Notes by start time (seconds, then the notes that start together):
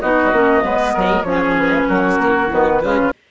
0.00 B3 D#4 F#4 D#5
0.32 A#3 C#4
0.61 G#3 B3 B4
0.93 F#3 A#4
1.23 F3 C#4 C#5
1.30 G#4
1.57 B4
1.88 F#3 F#4 A#4
2.18 A#3
2.51 D#3 B3 B4
2.83 C#3 C#4 F4